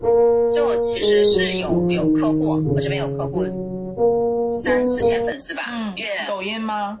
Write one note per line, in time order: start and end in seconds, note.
0.02 1.00 A#3
1.00 1.33 G#3
1.33 1.66 F#3
1.69 1.98 F3
1.98 2.64 D#3
2.67 3.33 C#3
3.33 3.97 F#3
3.97 4.63 A#3
4.66 4.99 B3
5.01 5.32 A#3